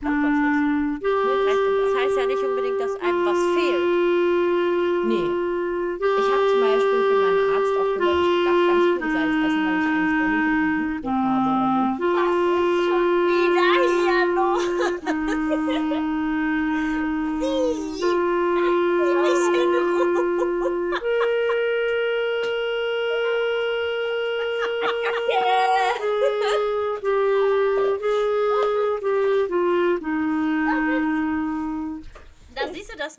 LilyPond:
\new Staff \with { instrumentName = "clarinet" } { \time 4/4 \tempo 4 = 60 d'4 g'2 f'4~ | f'2 g'2 | f'4 dis'2 c'4 | f'2. dis'4~ |
dis'2 f'2~ | f'4 ais'2.~ | ais'2 gis'4 g'4 | gis'4 g'8 f'8 dis'2 | }